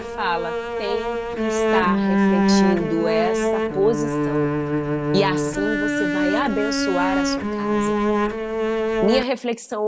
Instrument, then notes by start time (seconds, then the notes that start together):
cello
0.00 A#3
1.37 A3
1.85 G3
2.77 A3
3.70 D3
5.53 D4
6.47 C#4
7.41 G#3
8.30 A3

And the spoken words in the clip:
fala tem que estar refletindo essa posição. E assim você vai abençoar a sua casa. Minha reflexão